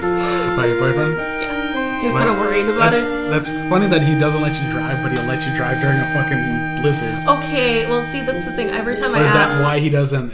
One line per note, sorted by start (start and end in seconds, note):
0.00 0.57 F3
0.00 1.14 F4
0.00 0.59 A4
0.00 1.15 F5
0.59 1.16 A#3
0.59 1.74 A#4
1.17 1.46 D#4
1.17 2.88 D#4
1.17 2.29 G5
1.46 1.72 D4
1.72 2.00 C4
1.72 2.88 C5
2.02 2.30 A#3
2.29 2.88 G#3
2.29 3.43 F5
2.88 3.43 A#3
2.88 3.45 D4
2.88 9.45 A#4
3.43 8.29 D#3
3.43 9.16 D#4
3.43 9.14 G5
8.32 8.60 F3
8.60 8.88 G3
8.91 9.14 G#3
9.14 9.71 A#3
9.14 9.72 D4
9.14 9.72 F5
9.45 9.72 G#4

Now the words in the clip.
By your boyfriend? yeah, he was kind of worried about That's it. that's funny that he doesn't let you drive, but he'll let you drive during a fucking blizzard. Okay, well, see, that's the thing. Every time Or I is ask, that why he doesn't?